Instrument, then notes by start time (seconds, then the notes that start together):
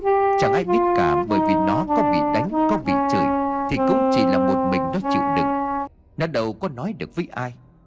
saxophone
0.00 G4
0.63 F4
1.25 D#4
1.85 D4
2.49 D#4
2.82 C#4
3.72 C4
4.99 C#4